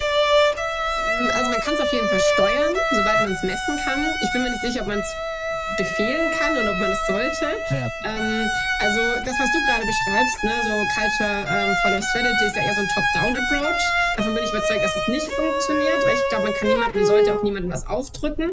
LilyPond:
\new Staff \with { instrumentName = "violin" } { \time 4/4 \tempo 4 = 110 d''4 e''2 d''4~ | d''4 e''4 fis''2~ | fis''4 e''2.~ | e''2. fis''4~ |
fis''4 gis''4 a''4 gis''4~ | gis''4 f''4 fis''4 gis''4~ | gis''8 fis''8 f''4 dis''2 | cis''2~ cis''8 c''16 ais'16 gis'4 | }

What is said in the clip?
Also man kann es auf jeden Fall steuern, sobald man es messen kann. Ich bin mir nicht sicher, ob man es befehlen kann und ob man es sollte. Ja. Ähm, also das, was du gerade beschreibst, ne, so Culture ähm, Follow Strategy ist ja eher so ein Top-Down-Approach. Davon bin ich überzeugt, dass es nicht funktioniert, weil ich glaube, man kann niemandem und sollte auch niemandem was aufdrücken.